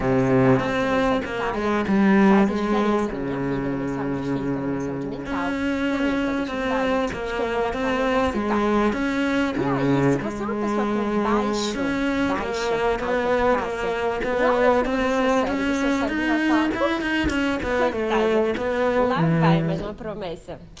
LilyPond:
\new Staff \with { instrumentName = "cello" } { \time 4/4 \tempo 4 = 97 c4 c'4 ais8 gis8 g4 | gis4 cis2.~ | cis8 cis'2 c'4 ais8~ | ais8 c'4 gis4 cis'4 cis8~ |
cis8 gis2~ gis8 cis'4 | ais4 b4 ais4 b4 | c'4 cis'4 dis'4 e'8 dis'8 | cis'8 b8 a4 b4 e4 | }